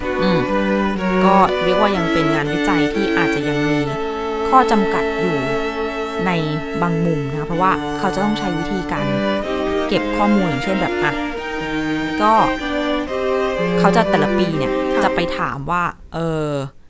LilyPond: <<
  \new Staff \with { instrumentName = "violin" } { \time 4/4 \tempo 4 = 124 b'2 cis''4 d''4 | e''4 fis''4 g''4 fis''4 | e''1~ | e''2.~ e''8 fis''8~ |
fis''2~ fis''8 d''4 dis''8~ | dis''8 f''2. g''8~ | g''2. dis''4 | d''2 c''2 | }
  \new Staff \with { instrumentName = "violin" } { \time 4/4 fis'4 b'4 ais'4 b'4 | a'1~ | a'1~ | a'1~ |
a'2~ a'8 b'4 g'8~ | g'8 c''4 ais'2~ ais'8~ | ais'4. c''8 d''4 c''4~ | c''4 b'4 g'2 | }
  \new Staff \with { instrumentName = "viola" } { \time 4/4 d'2 fis'2 | e'4 d'4 e'4 d'4 | cis'1~ | cis'2.~ cis'8 d'8~ |
d'2.~ d'8 dis'8~ | dis'4. d'8 dis'8 f'8 d'8 dis'8~ | dis'2 d'4 g'4 | gis'4 g'8 f'8 dis'2 | }
  \new Staff \with { instrumentName = "cello" } { \time 4/4 b4 g4 fis4 b4 | cis'4 d'4 cis'4 d'4 | a1~ | a2.~ a8 d8~ |
d2~ d8 g4 c'8 | ais8 gis4 ais8 c'8 d'8 ais8 dis'8 | dis4 dis'4 b4 c'4 | f4 g4 c'2 | }
>>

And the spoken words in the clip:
อืมก็เรียกว่ายังเป็นงานวิจัยที่อาจจะยังมีข้อจำกัดอยู่ในบางมุมนะคะ เพราะว่าเขาจะต้องใช้วิธีการเก็บข้อมูลอย่างเช่นแบบอะก็เขาจะแต่ละปีเนี่ยค่ะจะไปถามว่าเออ